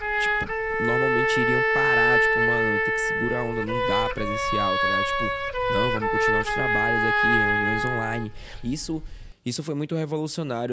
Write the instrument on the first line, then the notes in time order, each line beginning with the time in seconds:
oboe
0.00 G#4
0.47 A4
3.67 B4
4.17 C#5
5.53 B4
6.00 A4
6.44 G#4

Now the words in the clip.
tipo, normalmente iriam parar, tipo, mano, tem que segurar a onda, não dá presencial, tá ligado? Tipo, não, vamos continuar os trabalhos aqui, reuniões online. Isso Isso foi muito revolucionário.